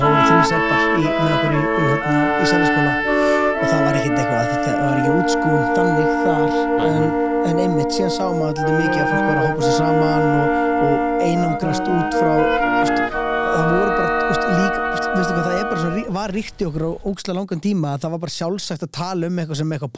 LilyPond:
<<
  \new Staff \with { instrumentName = "flute" } { \time 4/4 \tempo 4 = 119 a'4 cis''4 e''4 cis''4 | fis''2 d''4 e''4 | f''1~ | f''1~ |
f''4 g''2 f''4~ | f''2. fis''4 | f''2 dis''2~ | dis''1 | }
  \new Staff \with { instrumentName = "oboe" } { \time 4/4 e'4 a'4 b'4 a'4~ | a'1~ | a'2 ais'2~ | ais'1~ |
ais'1~ | ais'1~ | ais'8 b'8 ais'8 gis'8 fis'2~ | fis'1 | }
  \new Staff \with { instrumentName = "clarinet" } { \time 4/4 cis'4 e'2. | d'2 fis'4 e'4 | d'1~ | d'1~ |
d'4 dis'2 d'4~ | d'2. dis'4~ | dis'4 d'4 ais2~ | ais1 | }
  \new Staff \with { instrumentName = "bassoon" } { \time 4/4 a,4 a4 gis4 a4 | d2 d'4 cis'4 | d'2 ais2~ | ais1~ |
ais4 dis8 f8 g8 dis8 ais4~ | ais2~ ais8 gis8 fis8 gis8 | ais4 ais,4 dis2~ | dis1 | }
>>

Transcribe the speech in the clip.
það voru þrý serpar í, með okkur í, í, hérna, í selaskóla og það var ekkert eitthvað, það, var engin útskúin þannig þar. En, en einmitt, síðan sá maður alltaf mikið að fólk var að hópa sér saman og, og einangrast út frá úst, það voru bara úst, líka, úst, hvað það er bara svona, var ríkt í okkur á ókslega langan tíma að það var bara sjálfsagt að tala um eitthvað sem eitthvað